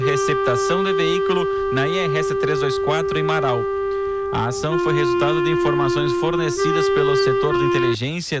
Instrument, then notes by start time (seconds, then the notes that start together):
clarinet
0.00 G4
4.68 F4
6.56 G4
7.49 F4